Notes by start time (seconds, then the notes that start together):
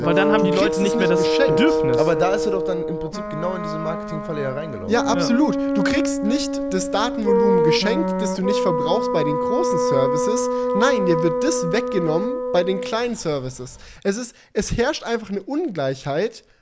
0.00 D3
0.59 D#3
3.12 G#3
4.88 C#4
7.24 A#3
7.80 F#3
8.41 B3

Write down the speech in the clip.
Ja, weil dann haben Du die Leute nicht mehr das geschenkt. Bedürfnis. Aber da ist er doch dann im Prinzip genau in diese Marketingfalle ja reingelaufen. Ja, absolut. Du kriegst nicht das Datenvolumen geschenkt, das du nicht verbrauchst bei den großen Services. Nein, dir wird das weggenommen bei den kleinen Services. Es ist, es herrscht einfach eine Ungleichheit